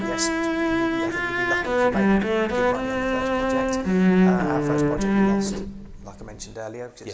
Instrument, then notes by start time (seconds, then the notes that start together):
cello
0.00 E4
1.11 F4
1.65 B3
1.94 G3
2.22 A3
2.49 B3
2.75 C4
3.84 F#3
4.42 D3
4.97 G3